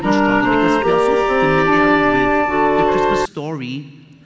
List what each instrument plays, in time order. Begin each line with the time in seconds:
0.00 bassoon G3, clarinet D4, oboe A#4, flute A#5
0.43 bassoon A3, oboe C5
0.80 bassoon A#3, clarinet G4, oboe D5
1.27 bassoon C4
1.65 bassoon D4, flute A5
2.46 bassoon D3, clarinet F#4
2.86 oboe C5